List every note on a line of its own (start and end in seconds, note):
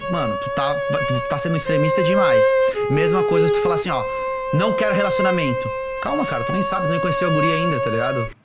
0.00 1.65 C#5
1.65 2.73 C5
2.73 3.84 G#4
3.86 6.07 C5
6.07 8.29 C#5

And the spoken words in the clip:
Mano, tu tá, tu tá sendo extremista demais. Mesma coisa se tu falar assim, ó, não quero relacionamento. Calma, cara, tu nem sabe, tu nem conheceu a guria ainda, tá ligado?